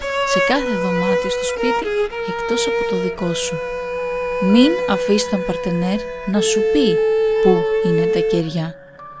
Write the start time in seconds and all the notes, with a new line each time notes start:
0.00 C#5
0.53 B4
1.56 A#4
1.83 G#4
2.10 A#4
3.17 B4
6.32 A4